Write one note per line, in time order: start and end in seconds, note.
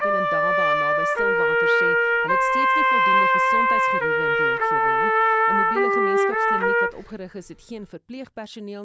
0.00 1.15 D5
1.16 2.28 A#4
2.28 4.01 C5
4.01 4.58 A#4
4.60 5.75 A4
5.75 6.31 G4
6.31 6.60 A4
6.61 6.90 A#4